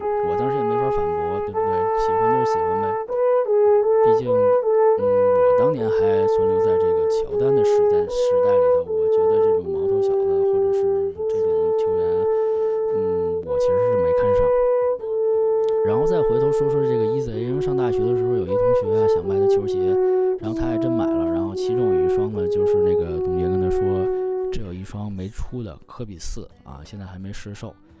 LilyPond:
\new Staff \with { instrumentName = "horn" } { \time 4/4 \tempo 4 = 78 gis'2 a'2 | b'8 gis'8 a'8 b'8 a'8 b'4 a'8~ | a'4. gis'4 b'4 a'8~ | a'8 g'2 a'4.~ |
a'4. b'2 a'8~ | a'2~ a'8 fis'4. | b'8 a'8 g'8 fis'4 e'4. | fis'4 gis'4 fis'2 | }